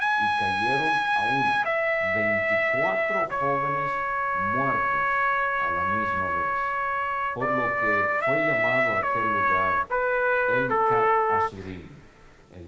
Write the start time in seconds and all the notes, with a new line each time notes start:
0.00 G#5
1.64 E5
3.30 C#5
7.40 D5
8.21 E5
9.02 C#5
9.90 B4
10.70 A4